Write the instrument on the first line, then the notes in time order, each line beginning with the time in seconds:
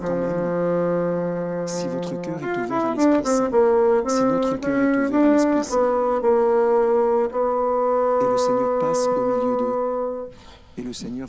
bassoon
0.00 F3
2.40 F4
2.69 E4
2.95 D4
3.23 C4
3.51 A#3
4.03 C4
4.61 C#4
5.10 D4
5.69 B3
6.21 A#3
7.31 B3